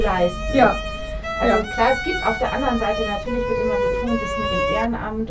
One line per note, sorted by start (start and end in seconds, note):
0.00 1.22 D#5
1.23 1.63 E5
1.63 2.44 F#5
2.44 3.25 D#5
3.25 4.06 B4
4.06 4.86 C#5